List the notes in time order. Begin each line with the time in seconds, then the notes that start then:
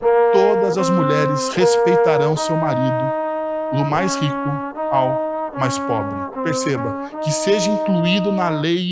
0.01 A#3
0.75 C4
1.59 A#3
2.35 D#4
3.97 C#4
4.74 D#4
5.52 C#4
6.34 C4
6.72 C#4
7.11 D#4